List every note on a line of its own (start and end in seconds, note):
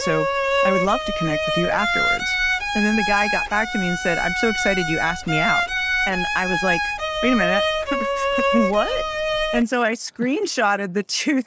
0.00 0.87 C#5
0.89 1.75 D#5
1.78 2.19 F5
2.19 2.60 F#5
2.60 3.47 G#5
3.50 5.24 F#5
5.27 5.67 F5
5.67 6.11 F#5
6.12 6.98 G#5
6.98 7.85 D#5
7.85 8.72 C#5
8.73 9.60 D#5